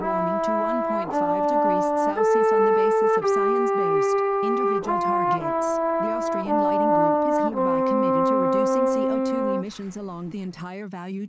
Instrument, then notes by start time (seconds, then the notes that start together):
trombone
0.00 E4
1.11 D4
2.16 A4
3.21 G4
4.86 F4
5.40 E4
6.46 D4
7.51 C4